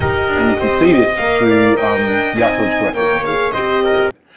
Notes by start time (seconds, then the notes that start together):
0.00 D#4 G4 A#4 D#5
0.28 D4
0.58 C4 C5
0.90 D#5
1.16 A#3 A#4 F5
1.49 D5
1.77 D#4 D#5 G5
2.07 D4
2.35 C4 D#4 G#5
2.93 A#3 A#4 C#5 G5
3.24 G#4 F5
3.51 C4 G4 C5 D#5
3.84 A#4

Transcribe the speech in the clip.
And you can see this through um, the archaeological record of the Neolithic period.